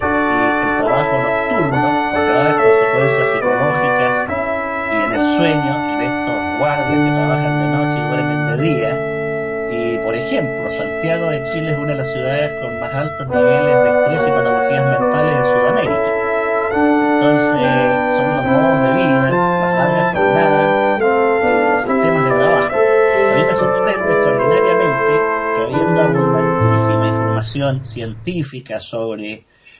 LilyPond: <<
  \new Staff \with { instrumentName = "trumpet" } { \time 4/4 \tempo 4 = 70 d''4 e''4 fis''4 e''4 | d''4 e''4 fis''2~ | fis''2 e''2~ | e''2.~ e''8 fis''8~ |
fis''4. d''4 e''4 fis''8~ | fis''8 g''2 a''4 g''8~ | g''8 f''4 e''8 d''8 e''4 d''8~ | d''8 c''4. b'8 a'4. | }
  \new Staff \with { instrumentName = "horn" } { \time 4/4 a'2~ a'8 d''8 cis''4 | b'4 a'2.~ | a'1~ | a'2.~ a'8 d''8~ |
d''8 cis''4 b'4 a'4.~ | a'8 b'4 c''2 b'8~ | b'8 a'4 g'4 c''4. | b'4 a'4 gis'4 e'4 | }
  \new Staff \with { instrumentName = "trombone" } { \time 4/4 fis'4 e'4 d'8 a'4 g'8 | fis'4 e'4 d'2~ | d'2 cis'2~ | cis'2.~ cis'8 b8~ |
b8 fis'2 e'4 d'8~ | d'4. e'4 f'8 e'8 d'8~ | d'8 c'8 d'8 e'4 a'4. | e'2 d'8 c'4. | }
  \new Staff \with { instrumentName = "tuba" } { \time 4/4 d'4 cis'4 d'4 a4 | b4 cis'4 d'2 | d2 a2~ | a2.~ a8 b8~ |
b8 ais4 b4 cis'4 d'8~ | d'8 b4 c'4 f4 g8~ | g8 a8 b8 c'8 b8 a8 g8 fis8 | gis8 a4. e4 a,4 | }
>>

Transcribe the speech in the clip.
y el trabajo nocturno, con graves consecuencias psicológicas y en el sueño de estos guardias que trabajan de noche y duermen de día. Y, por ejemplo, Santiago de Chile es una de las ciudades con más altos niveles de estrés y patologías mentales en Sudamérica. Entonces, son los modos de vida, las largas jornadas y los sistemas de trabajo. A mí me sorprende extraordinariamente que habiendo abundantísima información científica sobre